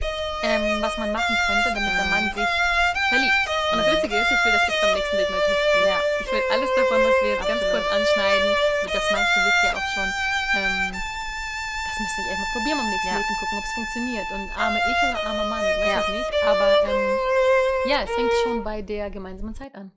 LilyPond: \new Staff \with { instrumentName = "violin" } { \time 4/4 \tempo 4 = 103 dis''2 f''4 g''4 | f''4 g''4 dis''4 f''4 | dis''8 d''2~ d''16 c''4~ c''16~ | c''8. d''2~ d''8 dis''8 f''16~ |
f''8. g''2 a''4~ a''16~ | a''1~ | a''4 f''4 dis''2 | d''4 c''2 ais'4 | }